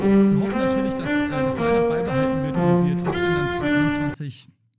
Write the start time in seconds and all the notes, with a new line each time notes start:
0.00 G3
0.52 C4
1.05 D4
1.31 C4
1.57 A#3
2.07 C4
2.55 F3
3.12 F4
3.62 D4